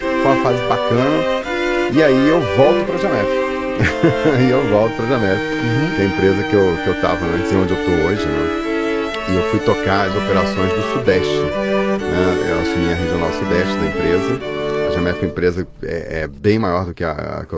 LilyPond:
<<
  \new Staff \with { instrumentName = "violin" } { \time 4/4 \tempo 4 = 125 c''4 d''4 dis''4 f''4 | dis''4 d''4 c''2 | f''2 g''2~ | g''1 |
fis''4 e''2. | fis''8 e''2~ e''8 d''4~ | d''4 fis''2. | e''2 d''2 | }
  \new Staff \with { instrumentName = "violin" } { \time 4/4 g'2 c''4 b'4 | c''4 b'4 g'2 | c''4 ais'2.~ | ais'2. a'4~ |
a'4 gis'4 a'4 cis''4 | d''2 cis''4 a'4 | b'4 a'2 b'4~ | b'4 a'8 g'8 fis'2 | }
  \new Staff \with { instrumentName = "viola" } { \time 4/4 e'4 g'2 f'4 | g'4. f'8 dis'2~ | dis'4 d'4 dis'2~ | dis'2. e'4 |
d'4 e'2 a'4~ | a'4 b'4 a'8 g'8 fis'4 | g'4 fis'4 e'4 d'4~ | d'4 cis'4 a2 | }
  \new Staff \with { instrumentName = "cello" } { \time 4/4 c'4 b4 c'4 d'4 | dis'8 f'8 g'8 g8 c'2 | a4 ais4 dis2~ | dis2 d'4 cis'4 |
d'2 cis'4 a4 | d'4 g4 a4 d4 | g4 d'4 cis'4 b8 a8 | g4 a4 d2 | }
>>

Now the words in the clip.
foi uma fase bacana. E aí eu volto para a Jamef. e eu volto para a Jamef, uhum. que é a empresa que eu, que eu tava antes e onde eu tô hoje, né? E eu fui tocar as operações do Sudeste. Né? Eu assumi a regional Sudeste da empresa. A Jamef é uma empresa é, é, bem maior do que a, a que eu